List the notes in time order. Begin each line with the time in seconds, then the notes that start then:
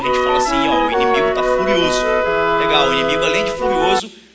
0.00 B3 F#4 D#5 B5
0.27 A5
0.44 C#4 E4 E5 G#5
0.68 B3 D#5
0.90 A#3 F#4 C#5 F#5
1.14 E5
1.33 B3 B4 D#5
1.56 E5
1.78 B2 D#5
2.01 A4
2.23 E3 G#4 E5
3.56 B3 F#4 F#5
3.79 A4